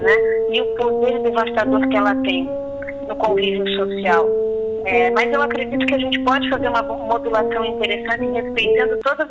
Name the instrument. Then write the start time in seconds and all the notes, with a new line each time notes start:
tuba
0.00 A3
0.78 A#3
1.64 C4
2.43 C#4
3.27 G3
4.06 A3
4.90 A#3
5.72 C4
6.57 C#4
7.36 A#3
8.18 B3
8.63 A3